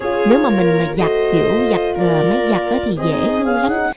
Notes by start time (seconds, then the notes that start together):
0.00 C#4 F4 G#4 C#5
0.47 A#3 A#4
0.97 A3 F#4 C5 D#5
1.48 F4
1.94 A#3 A#4 D5
2.96 C4 D#4 G#4 D#5
3.44 C#4 F5
3.67 D#4 F#5